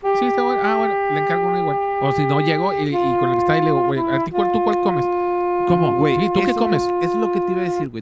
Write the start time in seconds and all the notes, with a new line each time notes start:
0.02 G4
2.87 F4
3.93 E4
4.28 F4